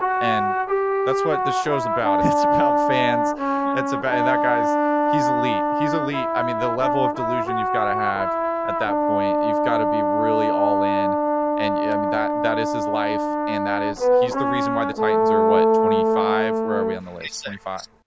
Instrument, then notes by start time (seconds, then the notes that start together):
trombone
0.00 F#4
0.68 G4
1.30 F#4
1.68 E4
2.02 D4
3.36 C#4
4.09 D4
6.11 E4
6.80 D4
7.14 E4
7.46 F#4
8.17 E4
8.85 D4
13.97 B3
14.32 C#4
14.95 A3